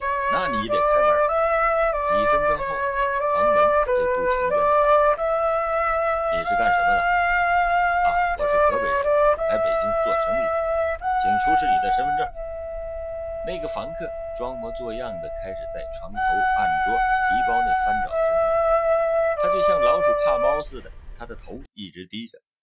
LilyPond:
\new Staff \with { instrumentName = "flute" } { \time 4/4 \tempo 4 = 93 cis''4 d''4 e''4 d''4 | cis''4 d''4 b'4 d''4 | e''2 f''2~ | f''4 d''8 cis''8 d''8 e''4.~ |
e''4 fis''2 e''4~ | e''1~ | e''4 fis''2. | e''2 d''2 | }